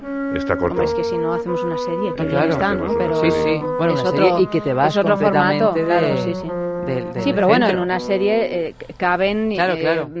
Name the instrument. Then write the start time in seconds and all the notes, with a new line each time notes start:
bassoon
0.00 C#4
0.73 A#3
1.45 B3
2.16 C#4
2.86 A#3
3.58 B3
4.32 G#3
5.01 G3
5.74 G#3
6.08 F#3
6.45 F3
7.15 F#3
7.88 B2